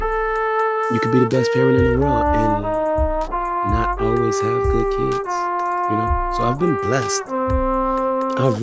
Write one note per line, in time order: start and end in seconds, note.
0.00 1.32 A4
1.32 1.98 A#4
1.99 2.62 D4
2.62 3.28 D#4
3.31 3.97 F4
3.97 5.25 G4
5.25 6.57 F4
6.60 7.26 G4
7.26 8.58 C4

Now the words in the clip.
you could be the best parent in the world and not always have good kids, you know? So I've been blessed. I've